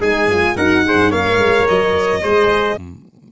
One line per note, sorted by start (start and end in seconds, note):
0.00 0.56 G#3
0.00 0.29 D#4
0.00 0.56 G#4
0.00 0.56 G#5
0.29 0.57 F4
0.56 1.11 D#4
0.56 0.85 F#4
0.56 0.84 A#4
0.56 1.11 F#5
0.85 1.12 G#4
0.85 1.10 C5
1.10 1.38 A#3
1.10 2.23 A#4
1.10 2.21 C#5
1.10 1.67 F5
1.38 1.66 G#3
1.68 2.23 F#3
1.68 2.77 D#5
2.21 2.77 G#3
2.21 2.77 G#4
2.21 2.77 C5